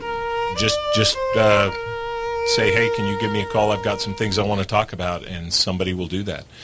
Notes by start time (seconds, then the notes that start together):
0.00 A#4
0.55 D5
1.13 C5
1.65 A#4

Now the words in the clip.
just just uh, say, hey, can you give me a call? I've got some things I want to talk about, and somebody will do that.